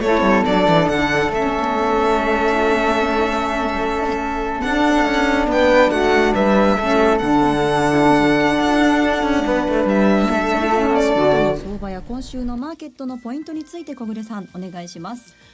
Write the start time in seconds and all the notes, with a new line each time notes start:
0.00 A3 E4 A4 C#5
0.21 G3
0.44 F#3 D4 D5
0.66 E3
0.88 D3 F#5
1.28 A3 C#4 E5
4.60 D4 F#5
5.05 C#4
5.47 B3 B4 G5
5.90 A3 F#4 F#5
6.33 G3 B4 E5
6.77 A3 C#4 A4
7.18 D3 D4 F#5
8.59 D4
9.22 C#4
9.44 B3 B4
9.68 A3
9.85 G3 E5
10.29 A3 A4
10.73 C#4
10.94 D5
11.15 D3 F#4